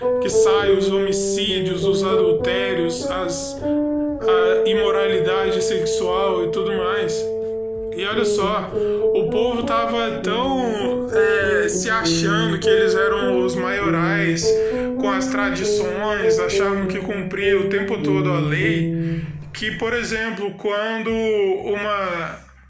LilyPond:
\new Staff \with { instrumentName = "tuba" } { \time 4/4 \tempo 4 = 100 b8 a8 g4. fis8 g8 a8 | b4 cis'4 d'4 a4~ | a1~ | a4. gis8 fis8 gis8 a8 b8 |
cis'4 fis4 b8 a8 gis8 fis8 | e4 a4 b4 e4 | a8 b8 c'4 gis4 a8 g8 | fis4 g4 d4 e4 | }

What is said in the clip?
que sai os homicídios, os adultérios, as, a imoralidade sexual e tudo mais. E olha só, o povo tava tão é, se achando que eles eram os maiorais com as tradições, achavam que cumpria o tempo todo a lei, que, por exemplo, quando uma,